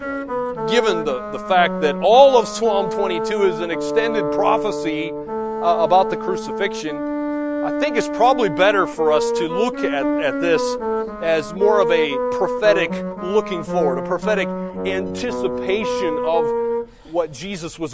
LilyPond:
\new Staff \with { instrumentName = "bassoon" } { \time 4/4 \tempo 4 = 114 cis'8 b8 a4 gis4 fis4 | gis4 a2 d4~ | d2 a2~ | a4 d'2.~ |
d'4 ais4 b8 cis'8 d'8 cis'8 | b8 a8 gis4 ais4 b4 | e8 fis8 gis4 f4 fis4 | fis,4 b,4 b4 ais4 | }